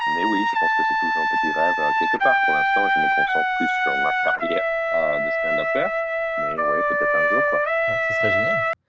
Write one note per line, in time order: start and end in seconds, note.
0.00 0.54 A#5
0.54 2.17 A5
2.20 3.27 G5
3.27 4.36 F#5
4.40 6.57 E5
6.57 7.66 D5
7.66 8.73 E5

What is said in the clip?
Mais oui, je pense que c'est toujours un petit rêve euh, quelque part. Pour l'instant, je me concentre plus sur ma carrière euh, de stand-upper. Mais oui, peut-être un jour, quoi. ce serait génial.